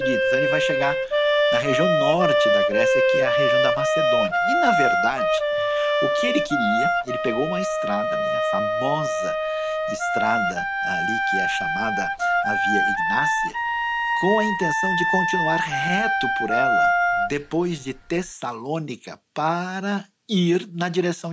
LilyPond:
\new Staff \with { instrumentName = "clarinet" } { \time 4/4 \tempo 4 = 111 c''2 d''4 dis''4 | d''4 c''4 d''4 dis''4 | f''4. dis''8 d''2 | f''4 dis''2.~ |
dis''2~ dis''8 f''4 g''8~ | g''2~ g''8 f''8 g''4 | a''4 ais''2 a''4~ | a''4 g''4. f''4. | }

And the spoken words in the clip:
dita. Então ele vai chegar na região norte da Grécia, que é a região da Macedônia. E, na verdade, o que ele queria, ele pegou uma estrada ali, a famosa estrada ali, que é chamada a Via Ignácia, com a intenção de continuar reto por ela, depois de Tessalônica, para ir na direção